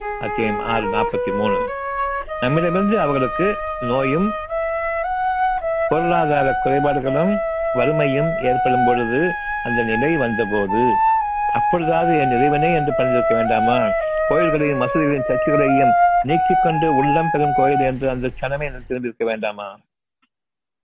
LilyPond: \new Staff \with { instrumentName = "flute" } { \time 4/4 \tempo 4 = 107 gis'4. ais'8 b'4 cis''4 | dis''1 | e''4 fis''4 e''8 fis''4.~ | fis''8 e''2~ e''8 fis''4 |
gis''2. a''4 | gis''4 fis''2 e''4 | fis''8 e''8 dis''4 cis''4 dis''4 | f''4 fis''8. gis''4~ gis''16 fis''4 | }